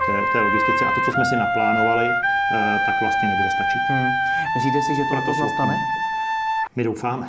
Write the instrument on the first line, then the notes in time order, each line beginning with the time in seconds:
trumpet
0.00 C5
1.13 F5
2.22 G5
4.44 A5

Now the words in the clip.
té, v té logistice. A to, co jsme si naplánovali, eh, tak vlastně nebude stačit. Hmm. Myslíte si, že to letos nastane? My doufáme.